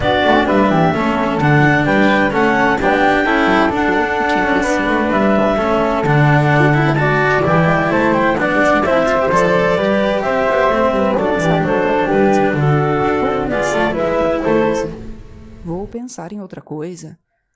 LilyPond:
<<
  \new Staff \with { instrumentName = "clarinet" } { \time 4/4 \tempo 4 = 129 d''4 e''2 fis''4 | g''4 fis''4 g''2 | fis''2. e''4~ | e''4 fis''2 a''4 |
g''4 a''8 g''8 fis''4 e''4 | d''2 e''2 | d''4 c''4 b'4 a'4~ | a'4 d''4 e''4 c''4 | }
  \new Staff \with { instrumentName = "flute" } { \time 4/4 fis'4 b'8 g'8 a'2 | b'4 a'4 g'4 a'4~ | a'2 b'2 | a'2. d''4~ |
d''4 c''4 d''4 c''4~ | c''4 b'4 c''4. b'8 | a'8 g'8 a'4 g'4 fis'4~ | fis'4 gis'8 a'8 b'4 a'4 | }
  \new Staff \with { instrumentName = "cello" } { \time 4/4 d'2 cis'4 d'4~ | d'4 cis'4 d'4 e'4 | d'1 | cis'4 d'4. e'8 fis'4 |
e'2 d'4 e'8 f'16 g'16 | a'4 g'2 c'4 | d'1~ | d'4 f'4 e'2 | }
  \new Staff \with { instrumentName = "double bass" } { \time 4/4 b8 a8 g8 e8 a4 d4 | g4 a4 b4 cis'4 | d'4. cis'8 b8 a8 g4 | a4 d2. |
e4 a4 b4 c'4 | f4 g4 c'8 b8 a8 g8 | fis8 e8 fis4 g4 d4 | d'8 c'8 b8 a8 gis4 a4 | }
>>